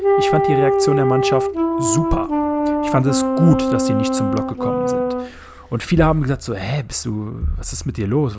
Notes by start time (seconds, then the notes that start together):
0.00 G4
1.51 E4
2.26 D4
3.02 C4
4.55 B3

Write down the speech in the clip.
ich fand die Reaktion der Mannschaft super. Ich fand es gut, dass die nicht zum Block gekommen sind. Und viele haben gesagt so, hä, bist du, was ist mit dir los?